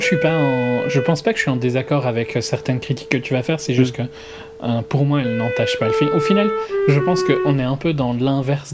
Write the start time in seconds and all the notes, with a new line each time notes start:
0.00 B4
1.17 A4
5.21 B4
5.79 A4
6.69 G4
6.95 F#4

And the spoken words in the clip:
je suis pas en. Je pense pas que je suis en désaccord avec certaines critiques que tu vas faire. C'est juste que euh, pour moi, elles n'entachent pas le film. Au final, je pense qu'on est un peu dans l'inverse